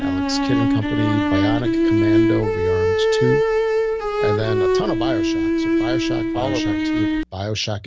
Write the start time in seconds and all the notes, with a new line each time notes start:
0.00 C#4
0.81 D4
1.64 E4
2.43 A4
4.00 G#4
4.44 F#4
4.84 E4
6.43 D#4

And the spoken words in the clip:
Alex Kidd and Company, Bionic Commando Rearmed 2, and then a ton of Bioshock. So Bioshock, All of them. Bioshock 2, and Bioshock